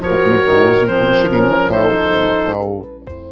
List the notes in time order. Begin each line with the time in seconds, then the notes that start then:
0.00 F3 F#4 A#4 C#5
0.45 D#3
0.85 F3 C4 C5
1.28 C#4 A#4
1.70 D#4 A4 C5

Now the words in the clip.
pouco nervoso. E quando eu cheguei no local, era um local.